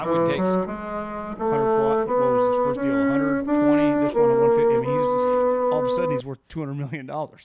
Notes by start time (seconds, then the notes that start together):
0.03 E3
0.36 F#3
0.66 G#3
1.38 A3
2.06 B3
2.75 C#4
3.46 D4
4.13 A#3
4.82 B3